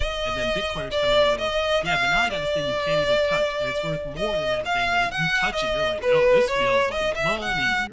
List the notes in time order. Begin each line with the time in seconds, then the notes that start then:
0.00 D#5
0.91 D5
1.37 D#5
1.85 F5
2.30 D5
4.16 D#5
4.65 F5
5.11 F#5
5.52 D#5
6.02 B4
6.47 C#5
6.91 D#5
7.14 E5
7.41 F#5